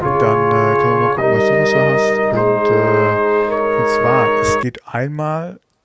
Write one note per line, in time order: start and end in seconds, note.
0.00 1.18 C#3
0.00 1.15 F4
0.00 1.17 G#4
0.00 1.17 C#5
1.17 2.33 G3
1.17 4.63 D#4
1.17 2.35 A#4
1.17 2.32 D#5
2.33 4.63 G#3
2.33 3.47 G#4
2.33 3.50 C5
3.47 4.63 A#4
3.47 4.63 C#5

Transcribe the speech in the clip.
Äh, dann äh, können wir mal gucken, was du noch so hast. Und, äh, und zwar, es geht einmal,